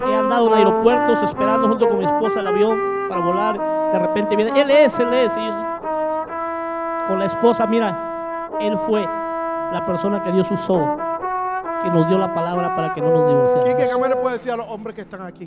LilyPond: \new Staff \with { instrumentName = "trombone" } { \time 4/4 \tempo 4 = 134 c'4 a4 d'4 c'4 | ais8 d'8 g'8 gis'8 g'4 f'4 | dis'2 cis'8 dis'8 e'4~ | e'4 dis'4 e'2~ |
e'2. dis'4 | e'1 | d'8 e'8 fis'4 e'2 | fis'4 b2. | }